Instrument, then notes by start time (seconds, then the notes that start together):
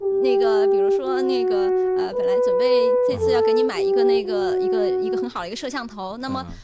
horn
0.00 G4
1.02 F#4
2.11 B4
3.18 A4
3.74 G4
4.23 F#4